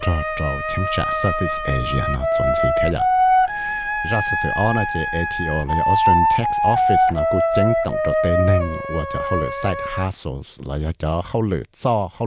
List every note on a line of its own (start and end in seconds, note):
0.00 2.18 D#5
2.19 2.92 E5
2.95 3.46 F#5
3.46 5.66 G#5
5.66 6.40 A5
6.41 6.74 G#5
6.74 7.10 F#5
7.13 7.87 E5
7.88 8.60 D#5
8.60 10.06 C#5